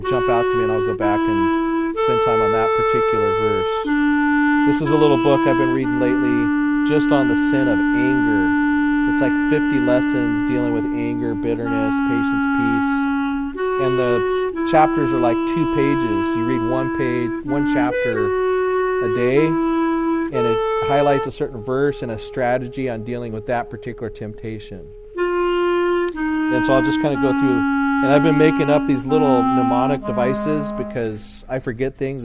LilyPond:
\new Staff \with { instrumentName = "clarinet" } { \time 4/4 \tempo 4 = 62 fis'4 e'4 a'2 | d'4 e'4 d'2~ | d'1 | cis'2 fis'4 e'4~ |
e'2 d'8 b'16 fis'4~ fis'16 | e'4 a'4 gis'2~ | gis'2 f'4 dis'4 | cis'2 c'4 gis4 | }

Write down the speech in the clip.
jump out to me and I'll go back and spend time on that particular verse. This is a little book I've been reading lately just on the sin of anger. It's like 50 lessons dealing with anger, bitterness, patience, peace. And the chapters are like 2 pages. You read one page, one chapter a day and it highlights a certain verse and a strategy on dealing with that particular temptation. And so I'll just kind of go through and I've been making up these little mnemonic devices because I forget things